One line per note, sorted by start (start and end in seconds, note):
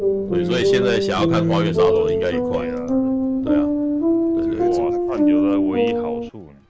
0.00 0.29 G3
0.30 0.59 F3
0.59 1.16 G3
1.17 1.74 E3
1.74 2.31 A3
2.31 2.88 B3
2.88 3.45 C4
3.46 4.01 D4
4.01 4.58 E4
4.59 5.16 F4
5.16 5.72 D4
5.72 6.29 A#3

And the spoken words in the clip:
对，所以现在想要看《花月杀手》应该也快了。对啊，对对。哇，串流的唯一好处。